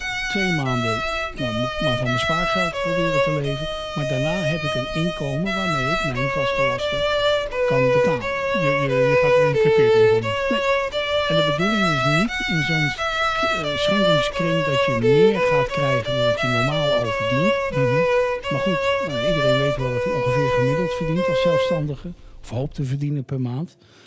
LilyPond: \new Staff \with { instrumentName = "violin" } { \time 4/4 \tempo 4 = 88 fis''4 e''4 dis''4 e''4 | cis''4 dis''2. | e''4 cis''4 d''4 b'4 | cis''4 b'4 a'4 cis''4 |
d''4 e''4 fis''4 e''4 | d''4 cis''4 a'8 b'8 cis''8 d''8 | e''8 d''8 cis''4 b'4 cis''4 | d''4 b'2 c''4 | }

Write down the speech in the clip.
Twee maanden nou, moet ik maar van mijn spaargeld proberen te leven. Maar daarna heb ik een inkomen waarmee ik mijn vaste lasten kan betalen. Je, je, je, gaat, je crepeert in ieder geval niet. Nee. En de bedoeling is niet in zo'n eh, schenkingskring dat je meer gaat krijgen dan dat je normaal al verdient. Mhm. Maar goed, nou ja, iedereen weet wel wat hij ongeveer gemiddeld verdient als zelfstandige. Of hoopt te verdienen per maand.